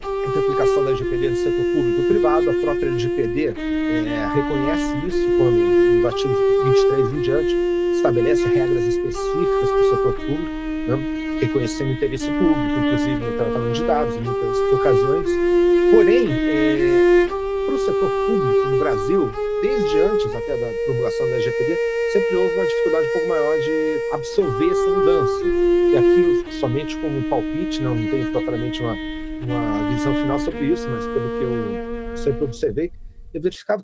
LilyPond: \new Staff \with { instrumentName = "viola" } { \time 4/4 \tempo 4 = 59 g'4 f'2~ f'8 dis'8 | d'4 f'4 g'4 f'4~ | f'4 g'4 dis'2 | d'4 ais4 g'4 f'4 |
dis'8 f'8 g'2 gis'4 | ais'1 | g'4 f'4 dis'2~ | dis'4 d'4 ais2 | }